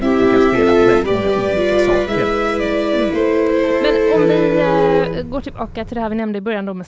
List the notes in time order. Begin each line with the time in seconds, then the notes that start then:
0.00 C4 E4 G4 E5
0.53 F4 A4
1.03 G3 G4 B4 D5
1.56 F4
2.05 G#3 E4 E5
2.59 D5
3.12 A3 C5
3.63 A4
4.13 E3 B4
4.62 G#4